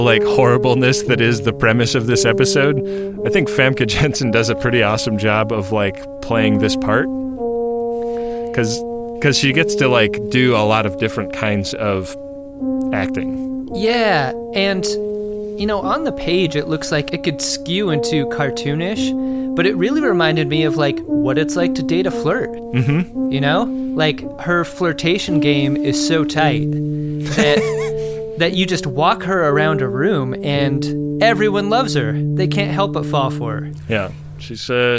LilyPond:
\new Staff \with { instrumentName = "tuba" } { \time 4/4 \tempo 4 = 57 gis4 cis4 g4 gis4 | cis'2 c'4 ais4~ | ais4 gis4 cis'2 | c'4 ais4 gis4 cis'4~ |
cis'4 ais4 c'4 f'8 e'8 | d'8 c'8 ais4 c'4 cis'4 | d'4 d4 a4 fis4 | g4 d2. | }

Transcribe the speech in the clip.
like horribleness that is the premise of this episode, I think Famke Janssen does a pretty awesome job of like playing this part. Cuz cuz she gets to like do a lot of different kinds of acting. Yeah, and you know, on the page it looks like it could skew into cartoonish, but it really reminded me of like what it's like to date a flirt. Mm-hmm. You know, like her flirtation game is so tight that that you just walk her around a room and everyone loves her. They can't help but fall for her. Yeah. She's uh,